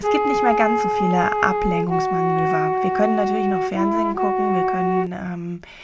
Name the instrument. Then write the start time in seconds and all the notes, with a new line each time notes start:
saxophone
0.01 G#4
1.86 F#4
3.71 E4
4.14 F#4